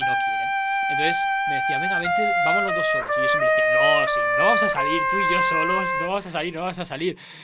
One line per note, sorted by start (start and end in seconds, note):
0.00 2.04 G5
2.04 2.67 F5
2.67 3.02 D#5
3.07 3.39 D5
3.39 4.06 D#5
4.06 4.74 D5
4.76 6.12 C5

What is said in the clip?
y no quieren. Entonces me decía, venga, vente, vamos los dos solos. Y yo siempre decía, no, sí, no vamos a salir, tú y yo solos, no vamos a salir, no vamos a salir.